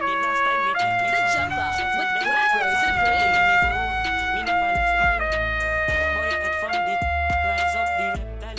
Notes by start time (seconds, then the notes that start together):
0.00 C#5
0.74 F5
1.50 F#5
2.24 G#5
2.61 F#5
2.97 F5
3.70 F#5
4.45 F5
5.20 D#5
6.68 F5